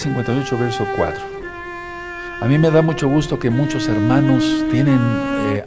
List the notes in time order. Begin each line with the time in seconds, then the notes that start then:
0.02 G4
1.42 F4
3.50 D#4
4.87 C#4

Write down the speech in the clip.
58, verso 4. A mí me da mucho gusto que muchos hermanos tienen eh,